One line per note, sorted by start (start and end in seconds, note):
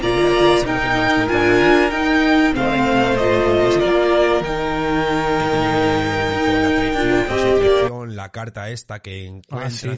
0.00 0.63 A#3
0.00 0.65 F4
0.00 0.64 D5
0.00 0.64 A#5
0.64 1.27 D#4
0.64 2.54 A#4
0.64 1.28 G5
1.27 1.90 D4
1.27 1.91 F4
1.27 1.90 G#5
1.90 2.53 D#4
1.90 2.52 D#4
1.90 2.53 G5
2.52 3.81 A3
2.52 3.15 C4
2.52 3.79 C5
2.52 3.17 F5
3.17 4.43 F4
3.17 3.79 D#5
3.79 4.41 A#3
3.79 7.26 A#4
3.79 4.42 D5
4.41 6.30 D#3
4.41 6.95 D#4
4.41 7.89 G5
6.32 6.93 D#4
6.93 7.25 D4
6.93 7.29 F4
7.27 7.59 C4
7.27 7.89 G4
7.27 7.58 D#5
7.62 7.89 A#3
7.62 7.89 D5